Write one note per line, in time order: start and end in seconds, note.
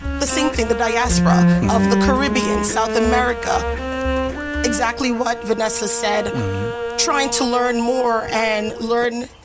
0.01 0.27 C#4
0.27 0.54 C4
0.55 1.08 A#3
1.08 1.62 F3
1.62 2.14 G3
2.14 2.68 G#3
2.72 3.23 A3
3.23 3.77 A#3
3.78 4.32 C4
4.34 4.83 D4
4.83 9.02 A#3